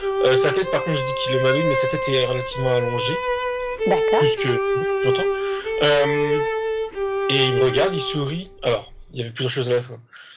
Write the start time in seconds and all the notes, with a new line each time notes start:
0.00 G4
0.63 C5
2.51 B4
3.78 A4
4.36 G4
5.64 A4
6.94 G4